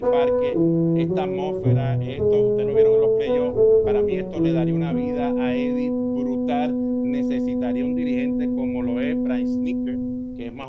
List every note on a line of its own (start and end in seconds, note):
0.01 0.53 B3
0.53 1.08 E3
1.08 1.63 F#3
1.64 2.18 B2
2.18 2.72 G#3
2.72 3.26 A3
3.26 3.53 B3
3.56 3.83 A3
3.83 4.09 G#3
4.09 4.35 F#3
4.35 4.90 E3
4.90 10.62 B3